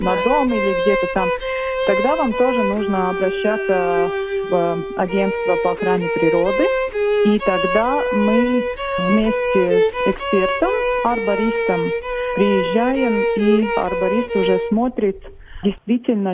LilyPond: \new Staff \with { instrumentName = "violin" } { \time 4/4 \tempo 4 = 130 b'4 c''4. b'8 c''4~ | c''4 b'4 g'2~ | g'2. ais'4~ | ais'8 gis'8 ais'4 c''4 gis'4 |
cis''4 b'2 cis''4 | b'4 a'8 b'8 cis''4 b'4 | ais'2 b'2 | ais'4 gis'8 ais'8 b'4 ais'4 | }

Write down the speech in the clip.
на дом или где-то там, тогда вам тоже нужно обращаться в агентство по охране природы, и тогда мы вместе с экспертом, арбористом, приезжаем, и арборист уже смотрит, действительно